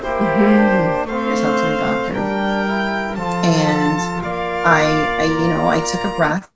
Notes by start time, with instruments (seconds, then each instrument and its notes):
0.00 double bass A#3, trombone E4, oboe G4, violin C5
0.56 trombone D4
1.04 double bass A3, trombone C4, oboe C5, violin F5
2.12 double bass G3, trombone D4, oboe A#4, violin G5
2.66 trombone E4
3.15 double bass F3, trombone F4, oboe A4, violin A5
4.22 double bass A#3, oboe D5, violin F5
5.29 violin A#5